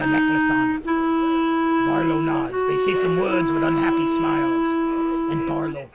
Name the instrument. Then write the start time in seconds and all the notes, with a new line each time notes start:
clarinet
0.00 D#4
0.84 E4
2.49 F#4
3.27 E4